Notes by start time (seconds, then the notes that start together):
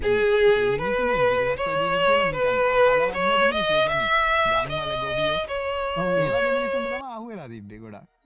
0.02 G#4
0.78 B4
1.56 C#5
2.32 B4
3.14 C#5
3.51 D#5
3.87 E5
4.69 D#5
5.47 C#5